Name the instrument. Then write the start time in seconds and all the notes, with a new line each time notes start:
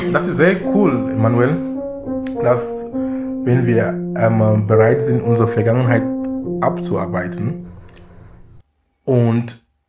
tuba
0.00 F3
0.62 C4
1.75 C#4
2.05 C4
2.35 A#3
2.92 C4
3.50 F3
4.69 A3
5.23 A#3
5.85 C4
6.44 F3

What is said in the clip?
Das ist sehr cool, Emanuel, dass wenn wir ähm, bereit sind, unsere Vergangenheit abzuarbeiten. Und